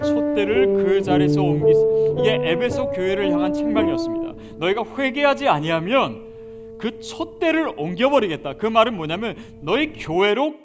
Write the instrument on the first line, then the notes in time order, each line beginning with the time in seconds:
tuba
0.00 D4
0.52 G3
1.06 D3
1.60 A3
2.16 B3
2.70 C#4
3.21 D4
3.77 E4
4.28 A3